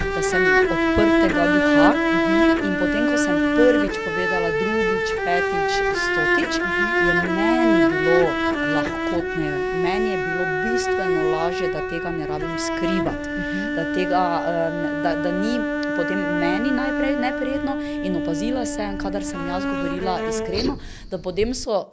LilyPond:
\new Staff \with { instrumentName = "cello" } { \time 4/4 \tempo 4 = 93 g'8 fis'8 e'4 d'4 e'4 | d'2 a'2 | g'4~ g'16 f'8. e'16 f'4 e'8.~ | e'16 fis'8 e'8 d'8 e'8 fis'4.~ fis'16~ |
fis'2.~ fis'16 e'8.~ | e'16 d'2.~ d'8.~ | d'1~ | d'2 cis'4 a4 | }